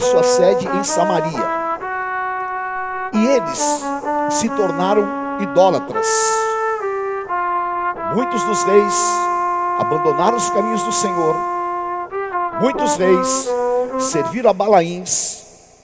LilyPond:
\new Staff \with { instrumentName = "trombone" } { \time 4/4 \tempo 4 = 134 b4. cis'8 dis'4 e'4 | fis'2. e'4 | d'8 cis'8 d'4 cis'2~ | cis'4~ cis'16 a'2 g'8.~ |
g'16 f'4. e'8 f'4.~ f'16~ | f'1~ | f'2. g'8 f'8 | e'8 d'8 c'4 b4 c'8 e'8 | }